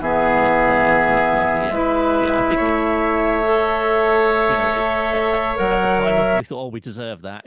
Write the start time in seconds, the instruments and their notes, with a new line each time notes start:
0.00 bassoon E3, clarinet B3, oboe G#4, flute E5
1.69 bassoon G#3, clarinet E4, oboe B4
2.56 bassoon A3, oboe C#5
3.44 clarinet A4
5.55 bassoon F#3, clarinet A#4, flute F#5
6.02 flute E5